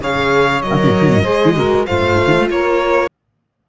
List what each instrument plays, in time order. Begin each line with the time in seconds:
0.00 cello C#3, viola G#4, saxophone C#5, violin F5
0.61 cello F#3, viola A#4, violin D#5
1.21 cello G#3, viola G#4, saxophone C5
1.55 viola F#4, saxophone A#4
1.85 cello A3, viola F4, saxophone C5, violin F5
2.50 cello A#3, saxophone A#4, violin C#5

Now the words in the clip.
Então, a doutrina espírita, ela nos educa